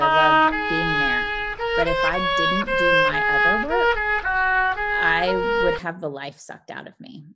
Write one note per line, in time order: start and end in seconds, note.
0.00 0.51 D#4
0.51 1.56 G#4
1.59 1.85 A#4
1.85 2.11 C5
2.12 2.65 C#5
2.66 3.12 C5
3.12 3.65 G#4
3.69 3.95 A#4
3.95 4.22 G#4
4.23 4.75 F#4
4.75 5.26 G#4
5.26 5.78 A#4